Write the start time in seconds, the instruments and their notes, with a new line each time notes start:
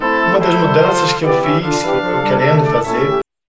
0.00 bassoon A3, trombone C4, saxophone E4, oboe A4
0.40 trombone E4, saxophone A4, oboe C5
0.60 bassoon G3
0.80 bassoon F3, trombone F4
1.20 bassoon E3, trombone B3, saxophone G4, oboe D5
1.41 trombone C#4, oboe E5
1.61 bassoon D3, trombone D4, saxophone F4, oboe F5
1.81 bassoon E3, saxophone G4
2.02 bassoon F3, saxophone A4
2.22 bassoon G3
2.40 bassoon A3, oboe E5
2.64 oboe D5
2.83 bassoon A2, trombone C#4, oboe E5
3.05 saxophone G4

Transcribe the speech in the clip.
uma das mudanças que eu fiz, que eu estou querendo fazer,